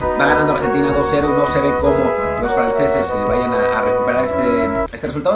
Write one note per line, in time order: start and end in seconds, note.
0.00 0.58 B3
0.00 0.59 D#4
0.00 1.19 F#4
0.00 0.61 B4
0.58 1.20 A#3
0.58 1.83 F#4
0.58 1.22 C#5
1.20 1.81 B3
1.20 2.42 B4
1.20 1.83 D#5
1.81 2.11 A#3
1.81 2.44 G#4
1.81 2.42 E5
2.17 2.46 G#3
2.42 3.08 A#3
2.42 4.27 F#4
2.42 3.07 C#5
2.42 2.73 F#5
2.73 3.04 E5
3.07 4.28 B3
3.07 4.59 B4
3.07 4.24 D#5
4.24 4.86 C#4
4.24 4.86 E4
4.24 4.85 E5
4.59 4.86 A#4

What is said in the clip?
Va ganando Argentina 2-0 y no se ve cómo los franceses eh, vayan a, recuperar este, este resultado.